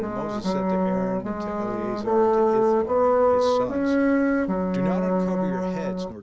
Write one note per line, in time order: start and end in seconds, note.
0.00 0.41 G#3
0.43 1.23 F#3
1.23 2.03 G#3
2.03 2.85 A3
2.86 3.67 B3
3.68 4.47 C#4
4.47 6.09 F#3